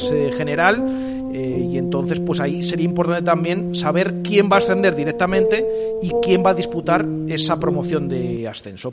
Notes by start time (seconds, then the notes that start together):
0.00 B3
0.76 C4
1.52 F3
4.51 A#3
5.31 A3
6.09 A#3
6.83 D#3
7.61 F3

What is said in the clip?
general. Eh, y entonces, pues ahí sería importante también saber quién va a ascender directamente y quién va a disputar esa promoción de ascenso.